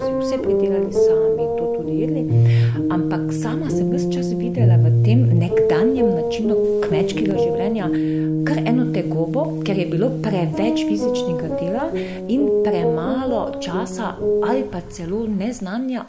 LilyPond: \new Staff \with { instrumentName = "tuba" } { \time 4/4 \tempo 4 = 131 c'4 g4 a4 ais4 | dis4 ais,4 dis2 | f2 ais,2 | a4 ais4 gis4 g8 dis8 |
ais4 dis2.~ | dis2. dis'4 | b4 cis'4 fis4 gis4 | ais8 c'8 cis'4 fis4 gis4 | }